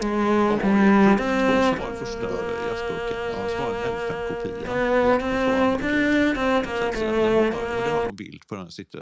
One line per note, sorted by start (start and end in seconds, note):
0.00 0.58 G#3
0.62 1.18 G3
1.18 1.75 C4
1.77 4.65 A#3
4.66 5.20 B3
5.20 5.78 C4
5.81 6.35 D4
6.35 6.64 C4
6.65 6.93 A#3
6.94 7.52 A3
7.52 8.10 A#3